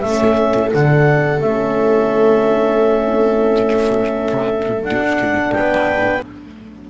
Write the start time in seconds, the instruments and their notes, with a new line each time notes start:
0.00 double bass A3, horn C#4, viola A4, clarinet E5
0.72 double bass D3, horn D4, clarinet F#5
1.40 double bass A3, horn C#4, clarinet E5
4.83 horn D4, double bass D4, clarinet F#5
5.52 double bass B3, viola B4, clarinet G5